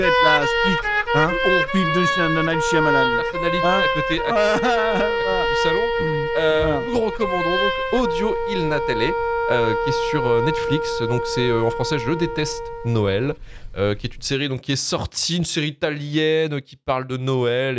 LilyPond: \new Staff \with { instrumentName = "oboe" } { \time 4/4 \tempo 4 = 144 b'4 ais'4 gis'8 ais'8 c''4 | cis''2 ais'2 | c''2 ais'2~ | ais'1~ |
ais'4~ ais'16 c''2 ais'8.~ | ais'1~ | ais'1~ | ais'1 | }